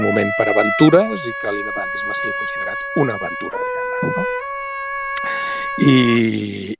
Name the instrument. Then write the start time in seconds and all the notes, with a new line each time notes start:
trumpet
0.00 E5
0.87 C#5
3.53 B4
4.40 C#5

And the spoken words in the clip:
moment per aventures i que l'independentisme sigui considerat una aventura, diguem-ne. No? i,